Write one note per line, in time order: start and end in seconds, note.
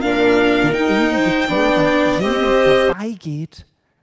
0.00 0.76 A#2
0.00 0.73 D4
0.00 1.11 A#4
0.00 0.73 F5
0.73 1.46 D#4
0.73 1.48 D#4
0.73 2.19 G5
1.11 1.48 C5
1.47 2.21 B3
1.47 2.21 D4
1.47 2.22 D5
2.19 2.93 C4
2.19 2.93 G4
2.19 2.93 C5
2.19 2.92 D#5